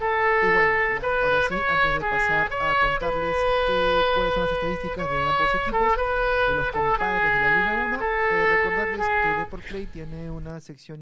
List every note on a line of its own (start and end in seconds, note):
0.00 1.00 A4
1.02 1.50 B4
1.50 2.00 C#5
2.00 2.50 G#4
2.50 3.00 C#5
3.00 4.98 B4
4.98 5.72 C#5
5.72 5.97 A4
5.97 6.72 B4
6.73 6.98 A4
6.98 7.98 G#4
7.99 8.98 A4
8.98 9.48 G#4